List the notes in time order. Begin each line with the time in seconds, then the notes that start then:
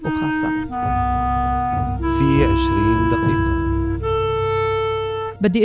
0.00 D#4
0.68 B3
1.99 E4
4.00 A4